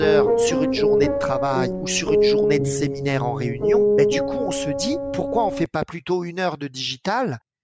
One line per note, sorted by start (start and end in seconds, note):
0.00 0.25 G#3
0.26 0.50 A#3
0.50 0.76 C4
0.76 1.01 G#3
1.02 1.54 C#4
1.54 2.05 F#3
2.05 2.57 G#3
2.57 3.59 C#3
3.60 4.10 G#3
4.10 5.64 C#4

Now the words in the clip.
heures sur une journée de travail ou sur une journée de séminaire en réunion. Ben, du coup, on se dit pourquoi on fait pas plutôt une heure de digital?